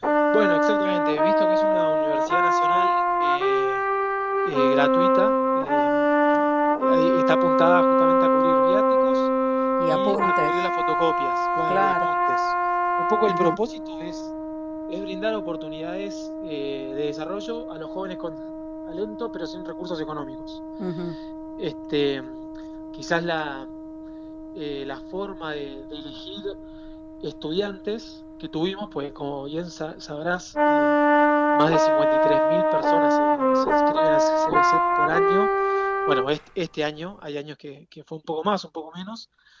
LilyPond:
\new Staff \with { instrumentName = "trombone" } { \time 4/4 \tempo 4 = 53 d'4 dis'4 f'4 g'4 | c'4 d'4 c'2~ | c'4 f'2. | dis'1~ |
dis'1~ | dis'1~ | dis'2. d'4 | dis'4 d'8 c'16 d'16 dis'8 f'8 g'4 | }